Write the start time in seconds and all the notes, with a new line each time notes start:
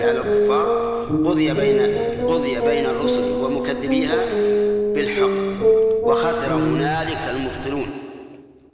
0.00 A#3
0.23 G#3
0.63 A#3
1.09 D#3
1.55 G#3
1.94 A#3
2.18 B3
2.59 A#3
3.01 B3
3.86 C4
4.09 A#3
4.29 G#3
5.15 G3
5.60 A3
6.02 A#3
6.46 D#3